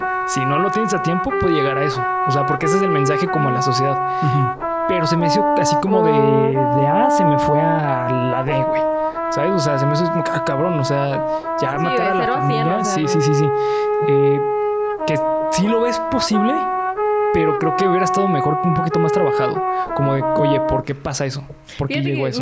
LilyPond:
\new Staff \with { instrumentName = "trombone" } { \time 4/4 \tempo 4 = 92 fis'2 g'4 fis'4 | g'4 fis'2 e'4 | d'4 a4 d'2 | e'4 dis'4 e'2~ |
e'4 dis'8 e'8 fis'2 | gis'2. dis'4 | e'4 fis'4 gis'4 fis'4~ | fis'4 gis'4 fis'8 e'8 dis'4 | }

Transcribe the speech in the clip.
si no lo tienes a tiempo, puede llegar a eso. O sea, porque ese es el mensaje como a la sociedad. Ujú. Pero se me hizo así como de, de A, se me fue a la D, güey. ¿Sabes? O sea, se me hizo como, ah, cabrón, o sea, ya Sí, matar a la a familia. cien, o sea. Sí, sí, sí, sí. Eh, que sí lo ves posible, pero creo que hubiera estado mejor, un poquito más trabajado. Como de, oye, ¿por qué pasa eso? ¿Por qué Fíjate llegó eso?